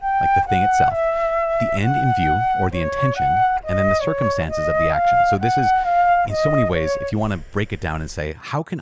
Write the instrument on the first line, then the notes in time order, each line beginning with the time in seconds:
flute
0.00 G5
0.46 F#5
0.90 E5
1.80 F#5
2.71 C#5
3.14 F#5
3.63 D#5
4.00 C#5
4.48 D#5
4.92 F5
5.39 F#5
5.84 F5
6.29 D#5
6.71 C#5